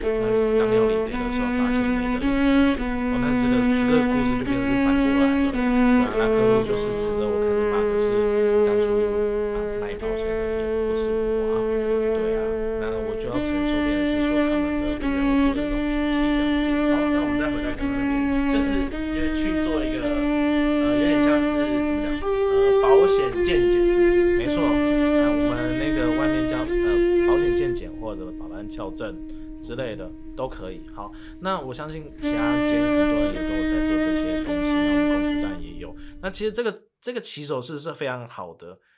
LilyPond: \new Staff \with { instrumentName = "viola" } { \time 4/4 \tempo 4 = 54 a4 b4 cis'8 b4. | cis'4 b8 a8 gis2~ | gis4 a2. | d'4. cis'8 d'2 |
cis'4 dis'4 d'2 | g'4 f'4 d'4 dis'4 | f'4 dis'2.~ | dis'4 d'4 dis'4 d'4 | }